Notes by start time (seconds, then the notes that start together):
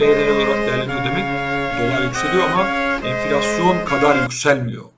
0.00 G#3 G#4 C5 D#5
0.85 C#3 C#5 F5
1.70 C#4
2.12 C4 D#5 F#5
2.56 C#4 C#5 F5
3.00 G#3 C5 D#5
3.87 C#4 C#5 F5
4.09 C5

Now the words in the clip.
reel olarak değerleniyor demek dolar yükseliyor ama enflasyon kadar yükselmiyor